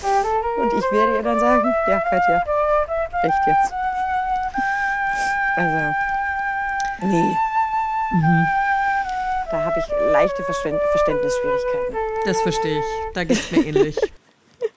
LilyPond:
\new Staff \with { instrumentName = "flute" } { \time 4/4 \tempo 4 = 146 g'8 a'8 ais'4 c''4 d''4 | e''4 f''4 d''4 e''8 f''8 | g''4 fis''2 g''4~ | g''1~ |
g''4 a''2. | g''2 fis''4 e''4 | d''4 cis''4 d''4 b'4~ | b'4 a'2. | }